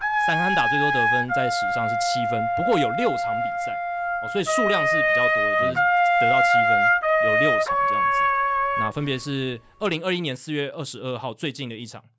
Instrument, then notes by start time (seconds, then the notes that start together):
trumpet
0.00 G#5
1.28 F5
4.45 D#5
5.75 F5
7.02 D#5
7.67 C#5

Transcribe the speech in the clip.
三安打最多得分在史上是七分，不过有六场比赛哦，所以数量是比较多的，就是得到七分有六场这样子，那分别是二零二一年四月二十二号最近的一场，